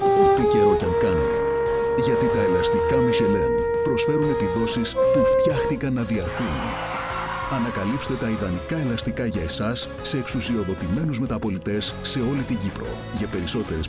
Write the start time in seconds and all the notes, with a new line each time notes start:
0.00 G4
0.39 G#4
0.82 A#4
4.94 C5
5.54 A#4
5.75 C5